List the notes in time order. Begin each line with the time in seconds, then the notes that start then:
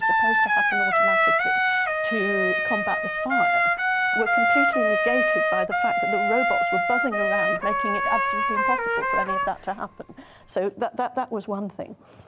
0.00 A5
0.47 G#5
0.71 F#5
0.92 E5
1.39 F#5
1.86 D#5
3.29 F5
3.77 F#5
4.25 F5
4.72 D#5
5.70 F5
7.11 D#5
7.61 C#5
8.56 C5
8.78 A#4
9.01 C5
9.26 C#5